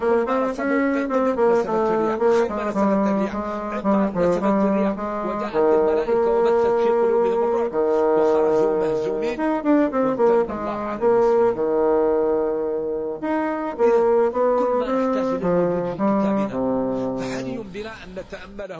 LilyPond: \new Staff \with { instrumentName = "bassoon" } { \time 4/4 \tempo 4 = 109 ais8 c'8 cis'4 c'8 ais8 a4 | ais8 gis8 g4 gis4 g8 f8 | g4 gis4 dis4 ais4~ | ais2 dis2~ |
dis4 dis'8 d'8 c'8 ais8 gis4 | ais4 dis2. | dis'4 ais4 b4 c'4 | f4 g4 c2 | }